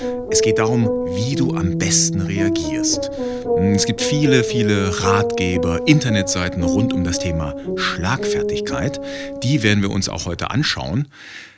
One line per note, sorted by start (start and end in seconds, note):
0.00 0.26 B3
0.28 0.80 A3
0.81 1.31 B3
1.31 2.36 E3
2.36 2.62 E4
2.63 2.89 D#4
2.92 3.17 C#4
3.17 3.43 B3
3.44 3.97 A#3
3.98 4.23 B3
4.23 4.48 A3
4.48 5.00 G#3
5.02 5.53 A#3
5.53 6.05 B3
6.06 6.59 C#4
6.60 7.11 C4
7.11 7.64 C#4
7.65 8.17 F#3
8.17 8.68 G#3
8.68 9.73 C#4